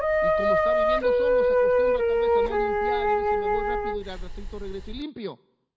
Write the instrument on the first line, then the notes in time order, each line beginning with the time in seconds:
flute
0.00 D#5
1.00 B4
1.98 A#4
2.49 G#4